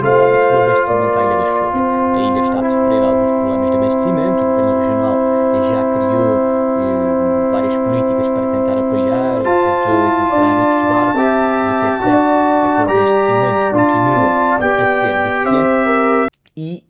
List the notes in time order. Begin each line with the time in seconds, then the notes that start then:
0.00 A3 F4 C5 F5
0.86 A#3 D5 G5
1.72 C4 C5
2.60 E4
9.44 F4 A5
9.88 E4
10.28 D4 D5
11.13 C4 G4 E5
12.00 D4 F#4 D5
12.87 G3 G4 A#5
13.71 D4 F4 A5
14.14 C4
14.59 B3 G4 G5
15.44 C4 C5 E5
15.85 A#4